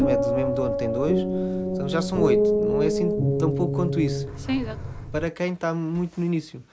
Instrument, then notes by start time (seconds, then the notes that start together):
tuba
0.00 C#4
1.07 F#3
2.15 G#3
3.18 C#3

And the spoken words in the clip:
também é do mesmo dono, tem dois. Portanto, já são oito. Não é assim tão pouco quanto isso. Sim, exato. Para quem está muito no início.